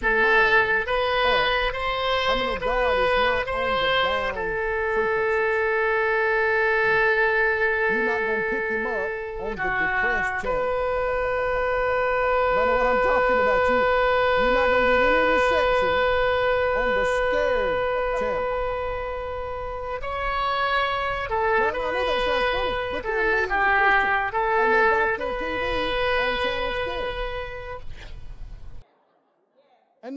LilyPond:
\new Staff \with { instrumentName = "oboe" } { \time 4/4 \tempo 4 = 69 a'4 b'4 c''4 b'4 | c''4 a'2.~ | a'2. fis'4 | b'1~ |
b'1~ | b'2. cis''4~ | cis''8 a'8 b'4. a'8 g'4 | a'4 b'2. | }